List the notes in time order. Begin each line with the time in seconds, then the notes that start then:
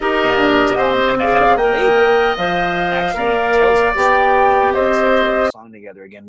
0.00 D#4 G4 A#4 D#5
0.37 D4
0.77 C4 C5
1.19 G#4 D5 F5
1.55 A#3 A#4 D#5 G5
2.37 F3 C5 F5
3.14 A#3 A#4 D5
3.94 B3 G4 G5
4.73 C4 C5 D#5